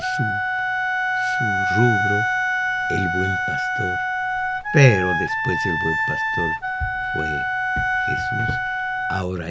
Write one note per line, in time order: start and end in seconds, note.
0.00 4.62 F#5
4.62 5.27 G#5
5.27 6.59 A5
6.61 9.22 F#5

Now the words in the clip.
su, su rubro el buen pastor. Pero después el buen pastor fue Jesús. Ahora